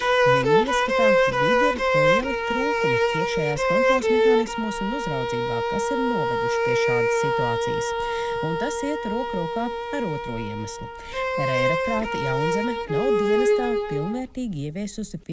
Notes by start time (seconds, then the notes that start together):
0.00 B4
0.43 A4
0.66 B4
0.88 C5
1.31 B4
1.78 C5
2.22 A#4
3.56 C5
4.01 A4
4.46 A#4
11.12 C5
12.03 A#4
12.86 G#4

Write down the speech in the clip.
Viņa ieskatā vidi ir lieli trūkumi iekšējās kontrolas mehānismos un uzraudzībā, kas ir noveduši pie šādas situācijas. Un tas iet roku rokā ar otro iemeslu. Reira prāti Jaunzeme nav dienestā pilnvērtīgi ieviesusi